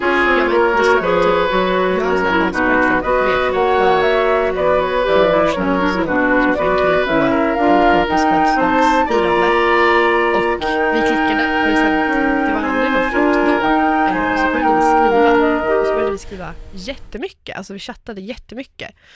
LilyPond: <<
  \new Staff \with { instrumentName = "flute" } { \time 4/4 \tempo 4 = 119 cis''1~ | cis''4 b'4 dis''4 fis''4 | e''4 d''8 cis''8 d''4 cis''4 | b'4 d''4 e''4 f''4 |
g''4 a''4 ais''2~ | ais''4 g''2.~ | g''4 gis''2 g''4 | gis''8 g''16 gis''16 g''4 f''8 dis''4. | }
  \new Staff \with { instrumentName = "oboe" } { \time 4/4 gis'4 ais'4 b'2 | ais'4 fis'4 b'4 cis''4~ | cis''4 b'2 ais'4 | fis'4 b'4. ais'4.~ |
ais'4 c''4 d''2~ | d''4 ais'2.~ | ais'4 c''4 ais'2 | c''4 ais'2. | }
  \new Staff \with { instrumentName = "clarinet" } { \time 4/4 f'4. fis'8 gis'4 fis'4~ | fis'8 e'8 dis'4 fis'2~ | fis'2 g'8 e'8 cis'8 d'16 e'16 | d'4 fis'4 e'4 f'4 |
dis'2 f'2~ | f'4 dis'2.~ | dis'2 f'4 dis'4~ | dis'2 d'4 g'4 | }
  \new Staff \with { instrumentName = "bassoon" } { \time 4/4 cis'8 c'8 ais4 f4 fis4 | fis,4 b,4 b4 ais4~ | ais4 b4 e4 fis4 | b,4 b4 cis'4 d'4 |
dis'4 c'4 ais2~ | ais4 dis2 dis'4 | cis'4 c'4 d'4 dis'4 | gis4 ais2 dis4 | }
>>